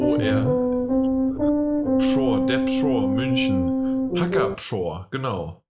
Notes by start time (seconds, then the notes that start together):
0.00 D4
0.21 C4
0.44 B3
0.88 C4
1.39 D4
1.85 C4
4.10 F3
4.31 G3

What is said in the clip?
O-R. Shore, Depp Shore, München. Hacker Shore, genau.